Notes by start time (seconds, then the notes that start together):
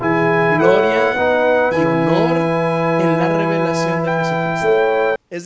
0.00 E3 E4 G#4 G#5
0.58 A3 C#5 F#5
1.14 B3 D#4 B4
1.71 E3 E4 G#5
4.06 G5
4.61 A3 C#5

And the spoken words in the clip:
gloria y honor en la revelación de Jesucristo. Es